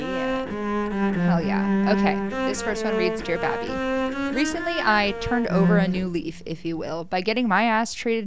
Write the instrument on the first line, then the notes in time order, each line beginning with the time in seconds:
cello
0.00 C4
0.49 G#3
0.91 G3
1.15 F3
1.42 G3
2.31 C4
2.54 A#3
2.73 A3
3.23 A#3
3.67 C4
4.12 C#4
4.33 D#4
4.57 F4
5.05 A#3
5.48 F3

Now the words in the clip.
yeah. Hell yeah. Okay. This first one reads Dear Babby. Recently, I turned over a new leaf, if you will, by getting my ass traded